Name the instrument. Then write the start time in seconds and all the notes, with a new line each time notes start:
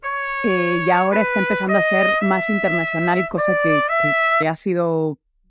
trumpet
0.03 C#5
1.11 B4
1.67 D#5
2.20 E5
3.36 D5
3.89 E5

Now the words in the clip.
Eh, y ahora está empezando a ser más internacional, cosa que, ha sido